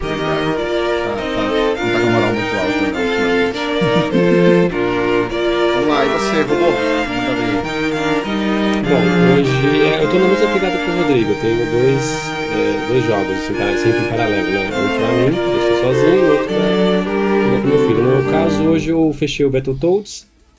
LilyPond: <<
  \new Staff \with { instrumentName = "violin" } { \time 4/4 \tempo 4 = 102 dis''4 d''4 dis''4 f''4 | g''4 f''4 d''4 c''4 | ais'4 d''4 e''4 f''4~ | f''4 g''8 f''8 dis''4 f''4 |
g''4 f''2 g''4~ | g''2. gis''4 | g''4 f''8 dis''8 d''4 c''4 | d''4 ais'4 a'8 g'4. | }
  \new Staff \with { instrumentName = "violin" } { \time 4/4 ais'2~ ais'8 a'8 ais'4~ | ais'4 a'4 ais'4 a'4 | f'4 ais'2 c''4 | ais'2. gis'4 |
g'4 c''4 ais'2~ | ais'1~ | ais'4 c''4 ais'4 a'8 g'8 | a'4 g'4 fis'4 d'4 | }
  \new Staff \with { instrumentName = "viola" } { \time 4/4 g'4 f'4 dis'4 f'4 | dis'8 d'8 c'4 d'8 dis'8 f'4 | d'4 f'4 g'4 f'8 dis'8 | d'4 dis'8 d'8 dis'4 d'4 |
dis'2 d'4 dis'4~ | dis'2. f'4 | dis'4 c'4 f'4 fis'8 g'8 | d'2 c'8 ais4. | }
  \new Staff \with { instrumentName = "cello" } { \time 4/4 dis4 ais4 c'4 d'4 | dis'4 f'4 ais4 f4 | ais,4 ais4 a8 g8 a4 | ais4 dis4 g4 f4 |
dis4 gis4 ais4 dis4~ | dis2 dis'4 d'4 | dis'4 a4 ais4 dis'4 | fis4 g4 d4 g,4 | }
>>